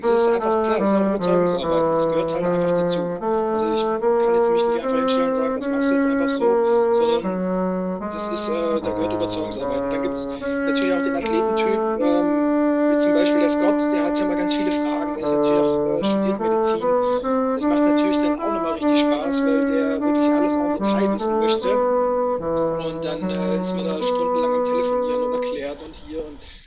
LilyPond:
\new Staff \with { instrumentName = "bassoon" } { \time 4/4 \tempo 4 = 75 ais8 a8 g8 f8 e4 f4 | a4 ais4 c'4 cis'4 | ais4 fis4 gis4 gis,4 | cis4 cis'4 a4 d'4~ |
d'2. d4 | g8 a8 b8 c'8 d'4 e'8 d'8 | cis'4 d'4 g8 a8 b4 | e4 fis4 b2 | }